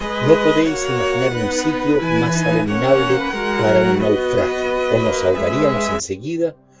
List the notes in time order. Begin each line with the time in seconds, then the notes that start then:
0.00 G#3 G#4 B4 D#5
0.64 A#3 F#4 C#5 F#5
1.32 B3 D#4 B4
1.98 E3 E4 G#5
2.33 D#4
2.66 A#3 C#4 C#5 F#5
3.18 B4
3.32 G#3 F#4 A#4
3.66 F#3
3.97 B3 B4 D#5
5.00 A#3
5.33 G#3 G#4 E5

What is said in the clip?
No podéis imaginar un sitio más abominable para un naufragio. O nos ahogaríamos enseguida